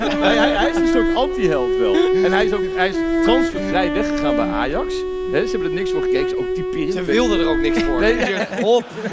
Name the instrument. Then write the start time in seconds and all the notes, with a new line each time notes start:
viola
0.02 D4
0.59 E4
1.18 F#4
2.93 E4
3.52 D4
4.71 F#4
7.06 E4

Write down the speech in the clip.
hij, hij, hij is een soort anti-held wel. En hij is ook hij is transfervrij weggegaan bij Ajax. Ze hebben er niks voor gekeken. Ze ook typerend. Ze wilden er ook niks voor. Nee, Op,